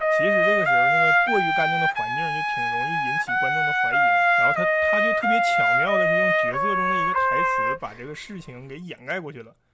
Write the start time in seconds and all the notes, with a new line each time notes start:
0.00 D#5
0.65 F5
1.27 G5
1.95 G#5
3.27 F#5
3.92 F5
4.56 D#5
5.21 F5
5.87 D#5
6.52 C#5
7.14 C5